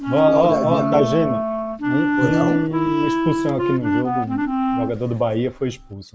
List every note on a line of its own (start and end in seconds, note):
0.00 0.44 C#4
0.44 1.78 A3
1.79 2.68 D4
2.69 3.56 E4
3.56 3.78 F4
3.80 4.02 D4
4.02 4.25 B3
4.27 4.36 C4
4.36 4.46 D4
4.46 4.90 C4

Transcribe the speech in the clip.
Ó, ó, ó, no- Tagino. Um, um expulsão aqui no jogo. O jogador do Bahia foi expulso.